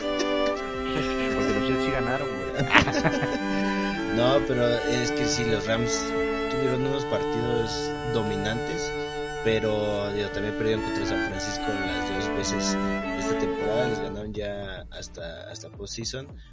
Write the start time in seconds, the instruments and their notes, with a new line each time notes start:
0.00 cello B3, viola D4, violin G4 D5
0.55 cello C4, viola C4, violin E5
2.54 violin F5
2.81 cello B3, viola D4, violin G5
3.38 cello G3, violin B4
3.95 cello C#4, viola E4, violin A4
4.48 cello D4, viola D4, violin F#5
5.08 cello D3
5.64 cello A3, viola C#4, violin E5
6.77 cello D3, viola D4, violin F#5
10.16 cello D4
10.73 cello C#4, viola E4, violin A5
11.06 violin G5
11.32 viola D4, cello D4, violin F#5
11.60 cello C#4
11.88 cello B3, violin B4
12.15 cello A3
12.42 cello G3, violin E5
13.01 cello A3, viola C#4, violin A4
13.57 cello D3, viola A3, violin F#5